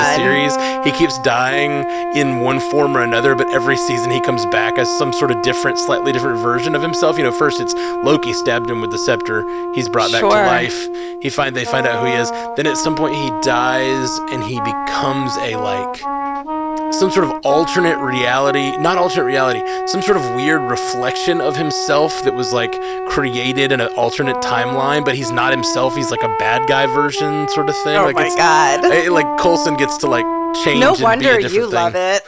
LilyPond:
\new Staff \with { instrumentName = "saxophone" } { \time 4/4 \tempo 4 = 62 c'4. f'2~ f'8~ | f'1~ | f'1 | ais4 dis'2 cis'4 |
b8 cis'8 dis'4 cis'4 fis'4~ | fis'1~ | fis'4 b4 e'4 a'4 | g'4 f'4 d'4 e'4 | }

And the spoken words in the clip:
God. series. He keeps dying in one form or another, but every season he comes back as some sort of different, slightly different version of himself. You know, first it's Loki stabbed him with the scepter. He's brought back to life. He find they find out who he is. Then at some point he dies and he becomes a like some sort of alternate reality, not alternate reality, some sort of weird reflection of himself that was like created in an alternate timeline, but he's not himself. He's like a bad guy version sort of thing. oh like my it's, god. eh, like Coulson gets to like change. No and be a wonder you thing. love it.